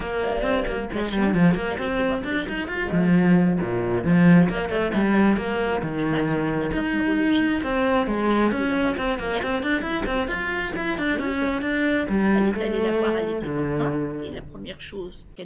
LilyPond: \new Staff \with { instrumentName = "cello" } { \time 4/4 \tempo 4 = 134 ais4 c'8 ais8 gis8 g8 f8 ais8 | c'4 d'8 dis'8 f'8 f4. | ais,4 f4 ais8 a8 g4 | ais4 dis2 dis'4~ |
dis'4 c'4 gis4 cis'4 | c'8 ais8 c'8 d'8 e'8 c'8 f'4 | e'8 d'8 cis'4 d'4 g4 | a2 d2 | }